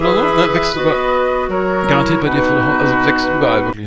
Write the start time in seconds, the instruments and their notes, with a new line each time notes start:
0.00 bassoon E3, clarinet G#4, oboe B4, flute E5
0.74 bassoon B3, clarinet F#4, flute D#5
1.48 bassoon F#3, oboe A#4, flute C#5
1.89 clarinet E4
2.23 bassoon B2, clarinet D#4, oboe F#4, flute B4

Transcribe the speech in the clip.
oder so, ne, wächst sogar garantiert bei dir vor der Haus, also wächst überall wirklich.